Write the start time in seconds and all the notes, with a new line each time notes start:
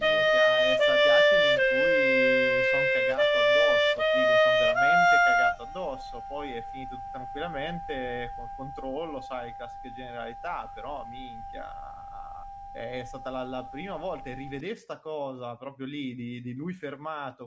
0.01 D#5
0.79 D5
1.57 C5
3.17 D5
3.97 D#5
4.74 F5
5.52 G5